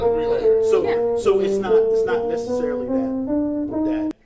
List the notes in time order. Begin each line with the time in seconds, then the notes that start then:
0.00 A#3
0.41 A3
0.83 A#3
1.23 G3
1.67 A3
2.07 A#3
2.47 B3
2.87 C4
3.27 D4
3.71 D#4